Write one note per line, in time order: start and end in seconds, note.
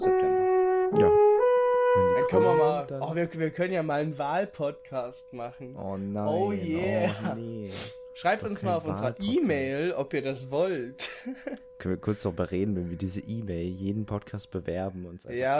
0.01 0.92 F#4
0.92 1.38 G#4
1.38 2.31 B4
2.32 2.75 A#4
2.75 14.75 B4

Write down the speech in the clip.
September. Ja. Wenn die Dann können wir mal, dann- oh, wir, wir können ja mal einen Wahlpodcast machen. Oh nein. Oh yeah. Oh nee. Schreibt doch uns mal auf unserer. E-Mail, ob ihr das wollt. Können wir kurz darüber reden, wenn wir diese E-Mail jeden Podcast bewerben und einfach ja,